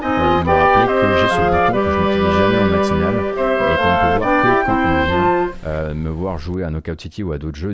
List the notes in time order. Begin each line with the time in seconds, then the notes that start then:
0.00 C4 D#4 D#5 G#5
0.19 F4
0.42 B3 G4 D5 G5
0.86 C4 C5 D#5
1.30 F3 G#4 F5
1.52 D5
1.71 G3 G4 B4 D5
3.35 C4 C5 E5
3.57 B3
3.76 A3 A4 F5
4.20 B3 D4 D5 G5
4.43 E4 G4
4.65 C4 E4 C5
5.07 F3 F4 A5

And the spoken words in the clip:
euh, me rappeler que j'ai ce bouton que je n'utilise jamais en matinale mais qu'on ne peut voir que quand on vient euh, me voir jouer à Knockout City ou à d'autres jeux.